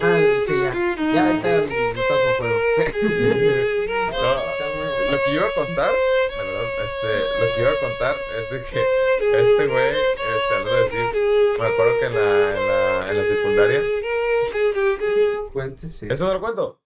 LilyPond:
\new Staff \with { instrumentName = "violin" } { \time 4/4 \tempo 4 = 124 gis'4 fis'8 f'8 dis'4 gis'8 ais'8 | c''4 ais'4 gis'2 | ais'8 c''8 cis''2. | c''4 cis''2.~ |
cis''2 c''4 gis'4 | ais'8 c''8 cis''4 c''8 ais'8 gis'4 | ais'4 gis'4 c''4 gis'4~ | gis'4 ais'4 gis'8 g'8 gis'4 | }